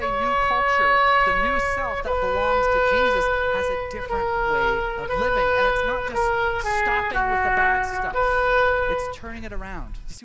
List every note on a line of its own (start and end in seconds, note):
0.00 2.03 C#5
2.06 4.09 B4
4.09 5.08 A#4
5.08 6.10 B4
6.13 6.64 A#4
6.64 7.13 G#4
7.13 8.14 F#4
8.14 9.15 B4